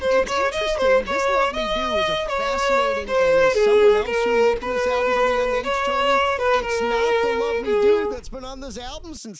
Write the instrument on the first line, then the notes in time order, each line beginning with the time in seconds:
violin
0.00 C5
0.27 C#5
0.52 D#5
0.77 C5
1.06 C#5
1.53 D#5
2.27 C#5
3.07 C5
3.54 G#4
4.06 A#4
4.61 B4
5.63 C#5
6.39 B4
6.62 A#4
7.64 G#4